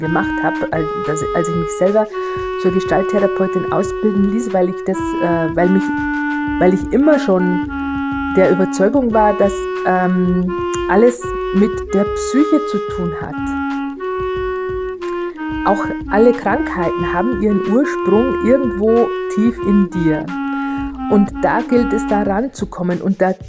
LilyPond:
\new Staff \with { instrumentName = "clarinet" } { \time 4/4 \tempo 4 = 86 dis'4 gis'2 fis'4~ | fis'2. e'4 | d'2 cis'8 d'8 cis'4~ | cis'4 fis'2 f'4 |
fis'4 gis'2 cis'4 | fis'4. f'8 dis'4 cis'8 dis'8 | f'4 fis'8 f'4. fis'4 | f'8 dis'8 cis'4 c'8 cis'16 dis'16 cis'4 | }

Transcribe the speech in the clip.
gemacht habe, als, als ich mich selber zur Gestalttherapeutin ausbilden ließ, weil ich das, äh, weil mich, weil ich immer schon der Überzeugung war, dass ähm, alles mit der Psyche zu tun hat. Auch alle Krankheiten haben ihren Ursprung irgendwo tief in dir. Und da gilt es, da ranzukommen. Und da,